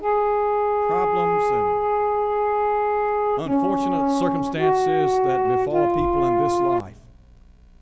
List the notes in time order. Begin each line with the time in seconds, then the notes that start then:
0.00 G#4
3.41 C#4
4.54 F#4
5.68 F4